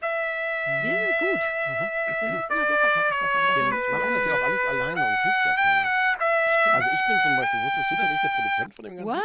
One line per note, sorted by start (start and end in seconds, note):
0.02 2.49 E5
2.49 3.11 D5
3.11 3.71 C#5
3.71 4.94 B4
4.95 5.57 F#5
5.57 5.84 G5
5.84 6.15 F#5
6.19 6.80 E5
6.80 7.41 F#5
7.41 8.65 G5